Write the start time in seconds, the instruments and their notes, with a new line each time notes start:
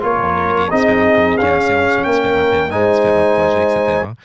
0.00 tuba A#3, trombone F4, horn A#4, trumpet C#5
0.70 tuba C4, trombone D#4, horn G#4, trumpet D#5
1.37 trombone C#4, tuba C#4, trumpet F5
2.03 tuba A#3, horn A#4, trumpet G5
2.69 tuba G#3, trombone D#4, horn C5, trumpet G#5